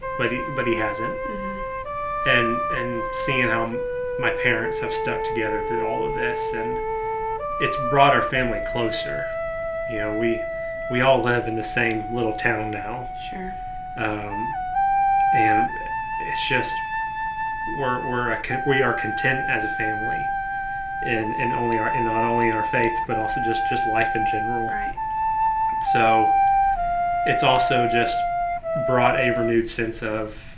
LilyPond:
\new Staff \with { instrumentName = "flute" } { \time 4/4 \tempo 4 = 65 c''2 d''4 c''4 | b'4 a'2. | d''4 e''2. | fis''2.~ fis''8 a''16 fis''16 |
g''4 a''2. | g''2. a''4~ | a''4 g''2 a''4 | g''4 f''2 e''4 | }